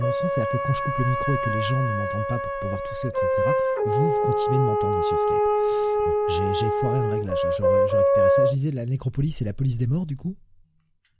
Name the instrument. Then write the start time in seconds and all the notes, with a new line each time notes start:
horn
0.00 C#5
3.13 C5
3.77 G#4
7.28 C#5
7.61 C5
7.89 C#5